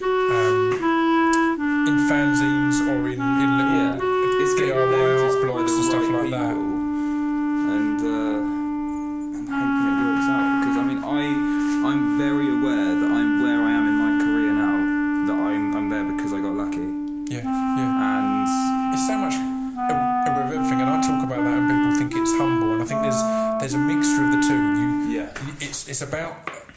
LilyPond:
\new Staff \with { instrumentName = "clarinet" } { \time 4/4 \tempo 4 = 76 fis'4 e'4 d'2 | cis'4 fis'4 g'4 e'4 | d'1 | cis'2 d'2~ |
d'1~ | d'2 c'2~ | c'4 b4 c'4 d'4 | e'4 a4 d'2 | }